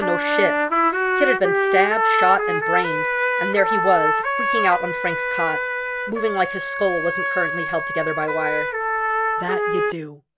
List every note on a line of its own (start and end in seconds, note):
0.00 0.70 D4
0.70 0.93 E4
0.93 1.40 F#4
1.43 1.89 G4
1.89 2.36 A4
2.38 2.61 G#4
2.61 2.83 A4
2.83 3.54 B4
3.55 4.23 A4
4.23 4.71 C#5
4.71 6.12 B4
6.15 8.27 C#5
8.27 8.72 B4
8.72 9.43 A4
9.48 9.92 G#4